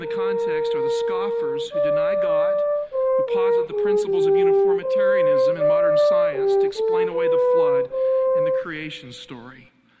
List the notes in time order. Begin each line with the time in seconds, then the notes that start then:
0.00 A#4
1.71 D5
2.91 C5
3.27 A#4
3.70 G#4
4.03 G4
4.81 C5
5.57 D5
6.33 G4
6.74 A4
7.10 B4
7.90 C5